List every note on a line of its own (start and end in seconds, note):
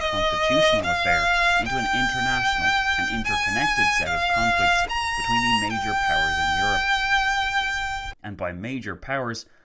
0.00 0.81 D#5
0.83 1.64 F5
1.65 3.24 G5
3.24 4.05 G#5
4.06 4.87 F5
4.89 5.69 A#5
5.69 8.13 G5